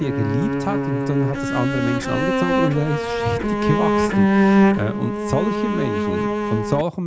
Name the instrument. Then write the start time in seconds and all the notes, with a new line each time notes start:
cello
0.00 C#3
1.34 C#4
2.03 C4
2.71 A#3
3.42 G#3
4.12 G3
4.74 G#3